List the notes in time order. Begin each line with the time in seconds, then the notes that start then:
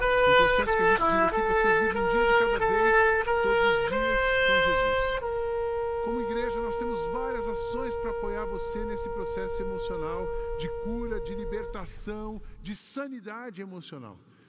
0.00 B4
0.66 A4
0.99 E4
1.31 A4
1.94 A#4
2.59 A4
3.26 A#4
3.91 C5
5.21 A#4